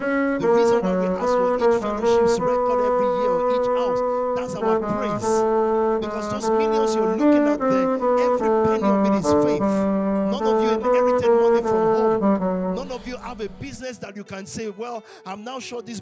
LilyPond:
\new Staff \with { instrumentName = "bassoon" } { \time 4/4 \tempo 4 = 150 cis'4 ais4 fis4 b4 | ais8 gis8 ais4 b2~ | b2.~ b8 a8 | gis4 a2 gis4 |
a2 d'4 c'4 | b4 a4 g4 d4 | g2 a4 b4 | ais4 a4. g8 fis4 | }